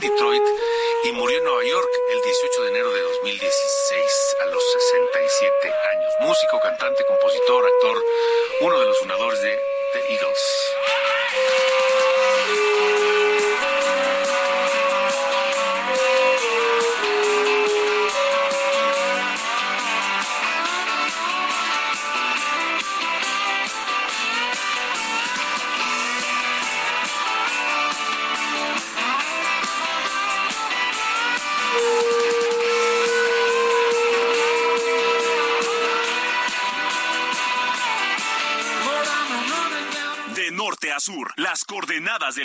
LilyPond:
\new Staff \with { instrumentName = "horn" } { \time 4/4 \tempo 4 = 53 gis'8 ais'8 b'2 cis''4 | b'8 cis''8 dis''4 cis''8 b'8 ais'8 c''8 | cis''2 c''4 gis'4 | cis''2 c''8 ais'8 gis'4 |
cis''4 c''2.~ | c''1~ | c''1 | ais'1 | }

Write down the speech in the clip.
Detroit y murió en Nueva York el 18 de enero de 2016 a los 67 años. Músico, cantante, compositor, actor, uno de los fundadores de The Eagles. De